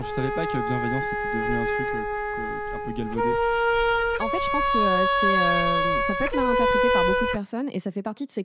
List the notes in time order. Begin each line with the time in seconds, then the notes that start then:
0.00 G#4
3.16 A#4
4.19 C#5
6.31 B4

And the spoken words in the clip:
Je savais pas que bienveillance c'était devenu un truc que- un peu galvaudé. En fait, je pense que c'est, ça peut être mal interprété par beaucoup de personnes et ça fait partie de ces